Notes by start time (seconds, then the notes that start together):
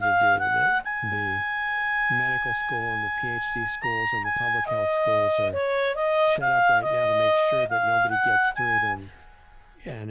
0.00 F5
0.38 F#5
0.84 G#5
3.81 A#5
4.24 G#5
4.65 D#5
5.52 C#5
5.95 D#5
6.40 F5
6.81 D#5
7.69 F5
8.09 F#5
8.55 G#5